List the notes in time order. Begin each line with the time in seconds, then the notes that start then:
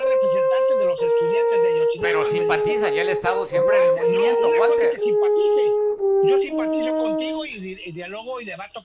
0.00 C5
0.98 A#4
1.98 G#4
3.23 A#4
3.51 C5
3.99 A#4
4.97 G#4
5.97 G4
6.47 D#4